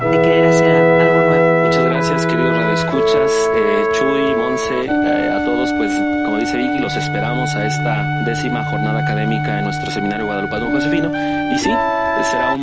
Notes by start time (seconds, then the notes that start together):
0.00 E3 B3 G#4 E5
1.93 E4 B4
2.91 A3 A4 C#5
4.86 D4 F#5
6.78 D3
10.64 D4
11.12 G5
11.63 C#4 E4 A5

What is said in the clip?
de querer hacer algo nuevo. Muchas gracias, queridos radioescuchas, eh, Chuy, Monse, eh, a todos, pues como dice Vicky, los esperamos a esta décima jornada académica en nuestro seminario Guadalupe Don Josefino. Y sí, será un